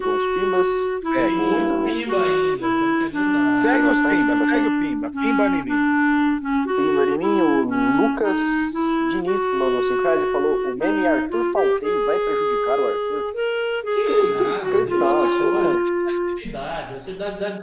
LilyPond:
\new Staff \with { instrumentName = "clarinet" } { \time 4/4 \tempo 4 = 117 fis'2 e'2 | fis'4 e'4 d'2~ | d'2 cis'4 d'4~ | d'8 cis'8 fis'4 e'4 cis'4 |
dis'4 e'4 fis'2~ | fis'4 dis'4 f'8 g'8 gis'4~ | gis'2 ais'4 gis'4~ | gis'8 fis'8 f'2. | }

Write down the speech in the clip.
com os pimbas. Segue. Tem muito pimba ainda, temos que adiantar. Segue os pimbas, segue o pimba. Pimba em mim. Pimba em mim, o Lucas Diniz mandou 5 reais e falou: o meme Arthur Faltei vai prejudicar o Arthur? Que, nada, que, não, coisa, ele tem a assiduidade